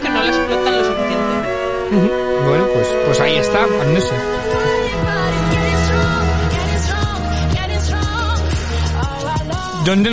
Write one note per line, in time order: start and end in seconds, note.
0.00 0.72 B3
0.00 0.22 D4
0.00 0.25 B4
0.00 0.47 G5
0.22 0.46 E4
0.22 0.49 C#5
0.47 0.95 F#4
0.47 1.43 D5
0.47 0.95 F#5
0.74 0.95 A3
0.95 1.43 G#3
0.95 1.43 B3
0.95 1.92 E5
1.43 1.93 A#3
1.43 3.33 F#4
1.43 1.90 C#5
1.90 2.87 B3
1.90 6.82 B4
1.90 4.91 D#5
2.87 3.33 A3
3.33 3.81 G#3
3.33 3.81 G#4
3.83 4.91 B3
3.83 4.07 F#4
4.09 4.41 G#4
4.41 4.88 A4
4.89 6.83 E3
4.89 6.81 G#4
4.89 6.83 E5